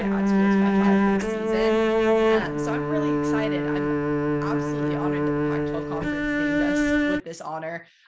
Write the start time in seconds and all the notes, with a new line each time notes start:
0.00 G3
1.21 A3
2.42 D3
6.03 D4